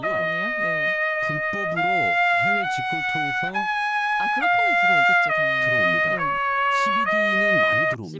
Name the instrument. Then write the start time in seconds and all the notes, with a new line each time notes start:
trumpet
0.02 D#5
1.76 F5
2.62 F#5
3.53 G#5
4.41 F5
5.29 D#5
6.18 C#5
7.05 D#5